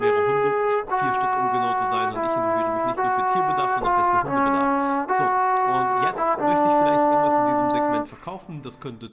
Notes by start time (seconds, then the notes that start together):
0.00 G#4
0.90 F#4
2.14 E4
2.97 F#4
3.83 F4
4.26 C#4
5.08 F#4
6.17 E4
6.38 D4